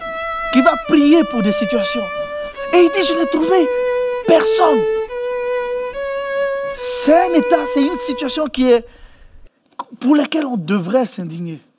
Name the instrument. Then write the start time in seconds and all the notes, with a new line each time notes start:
violin
0.00 E5
0.84 D5
2.55 C#5
3.40 B4
4.23 A4
5.08 B4
5.93 C#5
6.77 B4